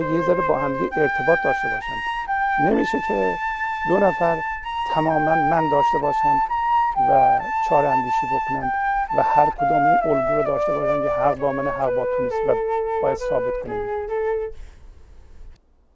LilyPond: \new Staff \with { instrumentName = "flute" } { \time 4/4 \tempo 4 = 132 c''2 g''2 | ais''4 g''4 a''2~ | a''2~ a''16 ais''4 g''8.~ | g''16 ais''4 a''4 ais''4 g''8.~ |
g''16 a''2~ a''8. g''4 | a''4 f''4 e''4 d''4~ | d''4 cis''4 b'4 a'4~ | a'4 b'4 gis'4 a'4 | }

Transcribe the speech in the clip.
یه ذره با همدیگه ارتباط داشته باشند. نمیشه که دو نفر تماما من داشته باشند و چار اندیشی بکنند و هر کدام این الگو رو داشته باشند که حق با من حق با تو نیست و باید ثابت کنیم اینو.